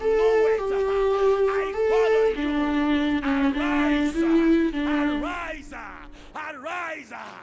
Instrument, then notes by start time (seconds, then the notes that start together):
viola
0.00 A4
0.58 G4
1.73 A4
2.35 D4
3.22 C#4
3.53 D4
4.14 E4
4.72 D4